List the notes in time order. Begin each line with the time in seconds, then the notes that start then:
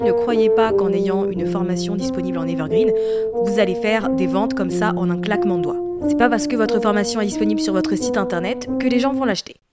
0.00 A#3
0.33 A3
0.68 G3
1.36 F3
1.99 C4
2.69 A3
3.32 A#3
4.02 C4
4.68 F3
5.32 F4
6.01 D4
6.65 A#3
7.32 D#4
8.00 B3
8.67 C4